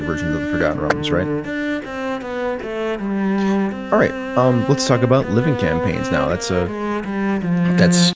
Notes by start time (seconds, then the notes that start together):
0.00 D4
0.74 D3
1.44 D4
1.85 C4
2.21 B3
2.62 A3
2.99 G3
3.71 C4
5.22 B3
5.92 C4
6.32 A#3
6.66 G#3
7.04 G3
7.42 F3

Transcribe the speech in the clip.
version of the Forgotten Realms, right? All right. Um let's talk about living campaigns now. That's a that's,